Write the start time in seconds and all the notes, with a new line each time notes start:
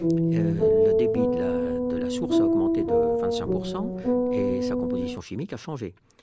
0.00 E3
0.59 A3
1.15 B3
2.29 E4
2.88 A#3
3.46 F#3
4.04 B3